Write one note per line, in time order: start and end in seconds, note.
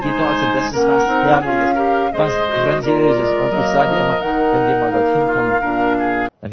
0.00 0.72 G#3
0.00 0.71 D#4
0.00 0.70 C5
0.00 0.71 G#5
0.72 1.07 A#3
0.72 1.05 C#4
0.72 1.40 A#4
0.72 1.44 F#5
1.05 1.42 C4
1.05 1.39 D#4
1.40 2.12 C#4
1.40 1.75 F4
1.40 1.74 G#4
1.40 2.12 F5
1.74 2.10 G4
1.74 2.09 A#4
2.12 2.83 G#3
2.12 2.47 G#4
2.12 2.81 C5
2.12 2.81 D#5
2.48 2.82 F#4
2.81 3.17 A#3
2.81 3.51 F4
2.81 5.25 A#4
2.81 3.51 D5
3.17 3.50 G#3
3.50 3.84 F#3
3.50 4.20 A#3
3.50 4.20 D#5
3.84 4.19 F3
4.20 4.91 D#3
4.20 5.60 D#4
4.20 4.90 F#5
4.91 5.60 A#3
4.91 6.29 F5
5.26 5.60 F4
5.60 6.29 A#2
5.60 6.29 D4
5.60 5.95 A#4
5.98 6.29 G#4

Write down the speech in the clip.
die dort sind. Das ist was Herrliches, was Grandioses. Und ich sage immer, wenn wir mal dorthin kommen, dann